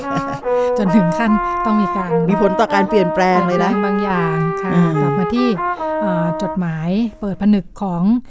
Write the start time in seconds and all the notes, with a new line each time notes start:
0.00 C#4
0.44 B3
0.87 D#4
1.27 F4
2.07 A#3
2.29 D#4
2.68 D4
2.87 D#4
3.33 F4
3.50 G4
3.72 G#4
4.13 G4
4.93 G#4
5.35 G4
5.57 F4
5.77 D#4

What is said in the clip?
จนถึงขั้นต้องมีการมีผลต่อการเปลี่ยนแปลงเลยนะปนแปบางอย่างค่ะอืมกลับมาที่อ่าจดหมายเปิดผนึกของ